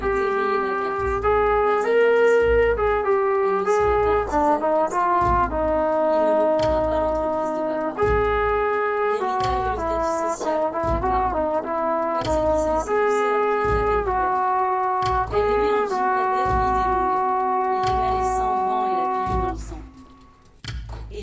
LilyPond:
\new Staff \with { instrumentName = "trombone" } { \time 4/4 \tempo 4 = 98 g'2 gis'4 ais'4~ | ais'8 gis'8 g'4 gis'4 d'8 dis'8 | f'4 dis'2.~ | dis'4 gis'2 fis'4 |
e'4 dis'8 e'8 fis'8 dis'8 e'4 | dis'4 gis'2 fis'4~ | fis'4 gis'4 fis'2~ | fis'1 | }